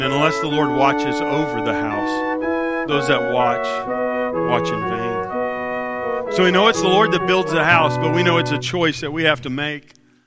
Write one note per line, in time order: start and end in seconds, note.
0.00 0.48 C#4
0.00 0.48 E4
0.00 1.92 A4
0.00 0.48 E5
0.48 1.92 D4
0.48 1.89 F#5
1.89 2.41 D#4
1.89 2.40 F#4
1.89 2.90 B4
1.89 2.37 A5
2.40 2.87 E4
2.40 2.89 E4
2.40 2.88 G#5
2.87 3.85 A#3
2.87 3.35 C#4
2.87 3.84 C#5
2.87 3.37 F#5
3.36 4.32 F#4
3.36 3.86 E5
3.84 4.32 B3
3.84 4.80 B4
3.84 4.34 D#5
4.32 4.80 E3
4.32 4.80 G#4
4.32 5.29 C#5
4.80 5.31 F#3
4.80 6.25 F#4
4.80 5.28 A#4
5.28 6.03 B3
5.28 7.20 B4
5.28 6.25 D#5
6.03 6.26 A#3
6.25 6.48 G#3
6.25 6.49 E4
6.25 6.50 E5
6.48 6.71 F#3
6.48 6.73 F#4
6.48 6.74 D#5
6.73 7.20 E3
6.73 7.19 G#4
6.73 7.70 C#5
7.19 7.67 F#3
7.19 7.43 F#4
7.19 7.71 A#4
7.47 7.67 E4
7.67 8.65 B2
7.67 8.63 D4
7.67 8.67 F#4
7.67 8.66 B4